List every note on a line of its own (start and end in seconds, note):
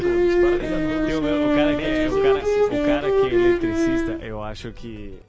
0.00 0.60 F4
0.61 1.21 D#4
1.21 1.81 D4
1.81 2.09 D#4
2.09 2.39 G4
2.41 2.70 G#4
2.70 3.00 D4
3.02 3.30 G4
3.30 3.60 F4
3.60 4.20 E4